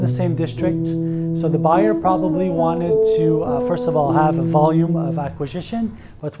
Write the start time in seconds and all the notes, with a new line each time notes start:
0.00 B2
0.58 E3
1.72 E4
2.05 D#4
2.31 C#4
2.56 B3
2.86 A3
3.45 B3
4.05 E3